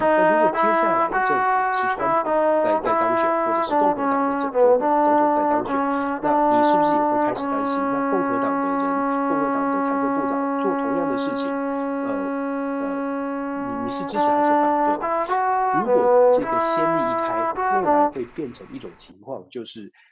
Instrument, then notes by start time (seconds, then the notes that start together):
trombone
0.00 D#4
0.53 E4
1.12 F#4
1.98 E4
2.25 D#4
2.85 E4
3.69 D4
3.95 C#4
4.52 B3
4.79 D4
5.67 C#4
6.22 D4
7.36 C#4
14.14 D4
15.01 E4
15.28 F#4
15.85 B3
16.42 E4
17.55 F#4
17.83 D4